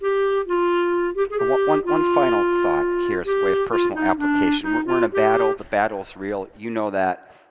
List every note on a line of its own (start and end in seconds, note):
0.00 0.46 G4
0.46 1.14 F4
1.14 1.26 G4
1.30 1.38 G#4
1.38 1.83 G4
1.83 3.22 F4
3.24 3.69 G4
3.69 3.92 F4
3.92 4.15 D#4
4.16 4.60 D4
4.60 4.84 D#4
4.85 5.08 F4
5.11 5.57 G4